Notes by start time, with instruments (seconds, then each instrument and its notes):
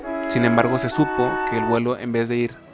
0.00 bassoon C#4, clarinet E4, oboe G#4, flute E5
0.89 bassoon D#4, oboe F#4, clarinet F#4, flute A5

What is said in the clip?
Sin embargo, se supo que el vuelo en vez de ir